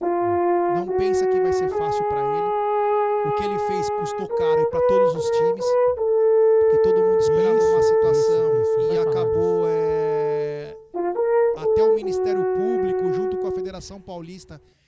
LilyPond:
\new Staff \with { instrumentName = "horn" } { \time 4/4 \tempo 4 = 140 f'2 fis'2 | gis'1~ | gis'2 ais'4 b'4 | ais'4 b'4 a'2~ |
a'1~ | a'1~ | a'4. f'8 ais'4 a'4 | fis'1 | }